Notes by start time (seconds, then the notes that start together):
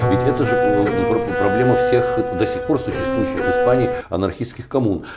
0.00 B2
0.43 B3
0.88 A#3
1.28 B3
2.93 C4
3.39 B3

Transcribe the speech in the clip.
Ведь это же э, проблема всех до сих пор существующих в Испании анархистских коммун.